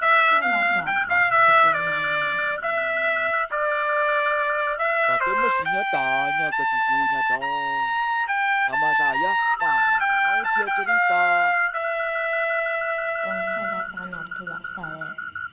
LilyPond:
\new Staff \with { instrumentName = "trumpet" } { \time 4/4 \tempo 4 = 138 e''4 f''4 g''8 f''8 e''4 | d''2 e''2 | d''2. e''4 | c''4 g''2 a''4~ |
a''4 ais''2 g''4 | a''4 ais''4 a''4 g''4 | a''8 g''8 f''2 e''4~ | e''1 | }